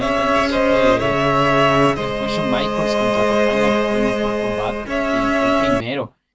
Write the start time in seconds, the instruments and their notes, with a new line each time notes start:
0.00 cello C#4, viola G#4, violin C#5 E5
0.50 violin C5 D#5
0.98 cello C#3, violin C#5 E5
1.95 cello G#3, violin C5 D#5
4.86 cello C#4, violin C#5 E5